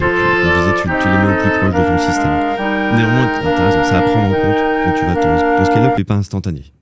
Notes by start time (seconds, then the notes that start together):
0.00 F3 F4 A4 C5
0.44 D5
0.85 C4 D#4 G4 D#5
1.26 A4
1.70 A#3 D4 A#4 F5
2.14 G#3
2.56 G3 D#4 G5
3.02 G#3
3.41 A#3 D4 F5
4.27 D#3 D#4 G5
5.11 A#3 D4 F5